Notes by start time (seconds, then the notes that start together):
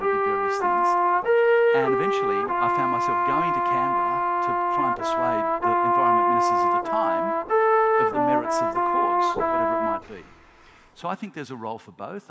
0.00 G4
0.61 F4
1.24 A#4
1.84 G4
2.47 F4
4.99 E4
5.61 F4
6.83 E4
7.49 A4
8.12 D4
8.43 E4
8.74 F4
9.38 E4